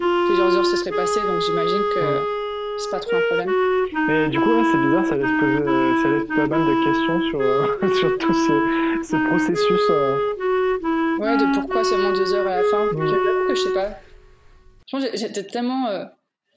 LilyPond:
\new Staff \with { instrumentName = "clarinet" } { \time 4/4 \tempo 4 = 139 f'2 gis'2~ | gis'2. ais'4 | fis'4 dis'4 e'2 | dis'4 e'4. dis'8 e'4~ |
e'4 gis'4 fis'4 e'4~ | e'4 dis'4 gis'2 | fis'4 e'4 cis'4 fis'4~ | fis'4 gis'4 fis'2 | }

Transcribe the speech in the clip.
plusieurs heures se seraient passées, donc j'imagine que c'est pas trop un problème. Mais du coup, ouais, c'est bizarre, ça laisse poser, ça laisse pas mal de questions sur, sur tout ce, ce processus. Euh. Ouais, de pourquoi seulement deux heures à la fin. Mm. J'avoue que je sais pas. J'étais tellement euh,